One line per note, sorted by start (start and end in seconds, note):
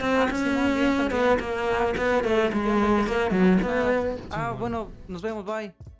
0.00 0.28 C4
0.30 1.10 C#4
1.10 1.38 B3
1.39 1.94 A#3
1.96 2.23 B3
2.23 2.51 A3
2.52 3.07 G#3
3.07 3.31 A#3
3.31 3.58 F#3
3.62 4.17 B3